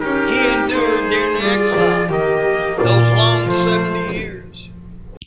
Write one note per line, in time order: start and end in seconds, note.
0.00 0.35 C#4
0.00 1.40 D#4
0.00 0.70 G4
0.00 0.69 A#4
0.35 0.70 C4
0.71 1.06 A#3
0.71 1.40 G#4
0.71 1.41 C5
1.06 1.38 G#3
1.38 1.72 G3
1.38 2.09 F4
1.38 2.08 G#4
1.38 2.10 D5
1.75 2.09 F3
2.08 2.78 D#3
2.08 3.46 A#3
2.08 2.77 G4
2.08 2.78 D#5
2.77 3.46 A#2
2.77 4.15 F4
2.77 3.47 D5
3.46 4.15 F3
3.46 4.15 A3
3.46 4.17 C5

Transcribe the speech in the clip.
he endured during the exile, those long 70 years.